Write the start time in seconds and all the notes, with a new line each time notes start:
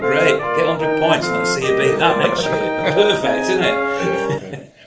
0.00 A3 C4 C5 F5
0.38 A#3 F4 A#4 D5
0.79 D#3 D#4 G5
1.01 D4
1.19 F3 C4 A4 F5
1.59 G3 G4 A#4 D#5
1.79 A3
2.00 A#3 F4 D5
2.41 D#4 G5
2.79 C#4
3.21 C4 G#4 G#5
3.60 C#4 F5
3.98 G3 A#4 G5
4.30 A#5